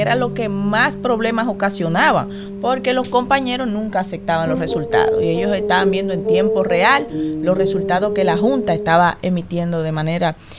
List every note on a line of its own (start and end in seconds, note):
0.00 4.44 G3
4.44 4.67 C4
4.68 4.89 A#3
4.89 5.34 A3
5.34 5.56 A#3
5.56 5.78 G#3
5.79 6.24 G3
6.24 6.67 A3
6.67 7.10 A#3
7.10 7.54 D#3
7.55 7.99 G3
8.00 8.89 G#3